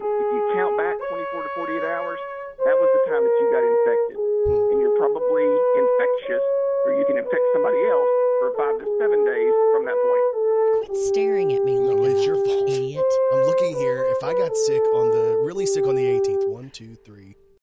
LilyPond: \new Staff \with { instrumentName = "horn" } { \time 4/4 \tempo 4 = 116 gis'2 cis''2~ | cis''4 c''4 ais'2 | gis'2 b'2 | cis''2 b'2~ |
b'8 a'8 gis'4 a'4 b'4 | a'4 g'2.~ | g'4 c''4. b'8 c''8 b'8 | a'2 g'2 | }